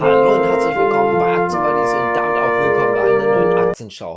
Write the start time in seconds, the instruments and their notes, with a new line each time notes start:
0.00 tuba A3, trombone C4, horn C5, trumpet F5
0.35 horn A#4
0.74 tuba G3, trombone F4, horn A4
1.11 tuba F3
1.49 tuba A#3, horn A#4, trumpet D5
2.62 tuba G#3
2.98 tuba G3, trombone A#3
3.34 tuba F3, horn G#4